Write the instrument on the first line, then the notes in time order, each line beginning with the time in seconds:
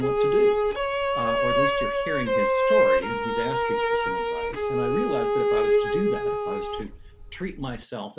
violin
0.00 G#4
0.75 C#5
2.25 C5
3.01 A#4
4.54 G#4